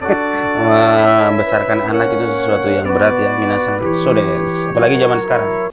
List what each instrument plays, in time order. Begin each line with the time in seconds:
0.00 tuba D4, trombone F#4, horn A4, trumpet D5
0.95 tuba C#4, trombone E4, trumpet E5
1.42 horn B4
1.88 tuba A#3, trombone C#4, horn C#5, trumpet F#5
2.83 tuba B3, trombone F#4, horn B4, trumpet D5
3.81 tuba E3, trombone G4, trumpet C#5
4.75 tuba F#3, trombone F#4, horn A#4
5.24 trombone E4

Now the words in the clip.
Membesarkan anak itu sesuatu yang berat ya minasang sudes apalagi zaman sekarang.